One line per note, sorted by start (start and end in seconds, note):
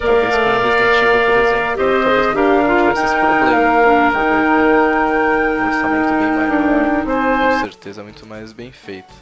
0.00 0.30 A#3
0.00 1.75 A#4
0.00 1.76 D5
0.00 1.77 F5
0.30 0.60 A3
0.62 1.77 A#3
1.75 2.34 C4
1.75 2.04 G4
1.75 2.35 C5
1.75 2.35 D#5
2.06 2.33 G#4
2.33 2.93 D4
2.33 2.62 G4
2.33 7.06 A#4
2.33 2.94 F5
2.67 2.93 F4
2.93 3.81 D#4
2.93 3.53 D#4
2.93 3.51 G5
3.51 4.11 A#3
3.51 4.10 F5
3.84 4.13 D4
4.11 5.87 D#3
4.11 7.65 D#4
4.11 7.06 G5
5.89 6.48 D#4
6.48 7.04 D4
7.04 7.63 C4
7.04 7.65 C5
7.04 7.65 G#5